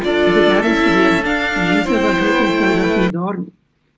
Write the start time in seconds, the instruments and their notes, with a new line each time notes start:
0.00 cello D4, viola F4, oboe A4, violin D5
0.62 cello C#4, viola E4, violin E5
1.22 viola D4, cello D4, violin F5
1.84 cello C4, viola E4, oboe C5, violin G5
2.19 cello B3
2.46 cello A3
2.81 oboe B4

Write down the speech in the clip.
Dit het nêrens gebeur nie. Die mense was net eenvoudig nie daar nie.